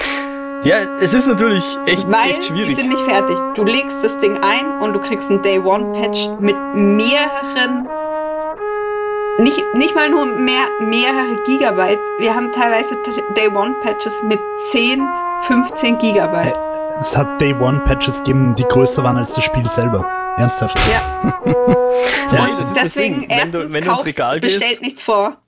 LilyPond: \new Staff \with { instrumentName = "trombone" } { \time 4/4 \tempo 4 = 84 cis'1 | c'4 cis'2. | gis4 cis'2 dis'4 | gis'1~ |
gis'1~ | gis'4 f'4 dis'2 | cis'2 b8 cis'8 dis'8 e'8 | fis'2 b4 cis'4 | }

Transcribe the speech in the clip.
Ja, es ist natürlich echt, Weil echt schwierig. Die sind nicht fertig. Du legst das Ding ein und du kriegst einen Day One Patch mit mehreren, nicht, nicht mal nur mehr, mehrere Gigabyte. Wir haben teilweise Day One Patches mit 10, 15 Gigabyte. Äh, es hat Day One Patches gegeben, die größer waren als das Spiel selber. Ernsthaft. Ja. ja und deswegen, deswegen, erstens, wenn du, wenn kauf, Regal bestellt gehst, nichts vor.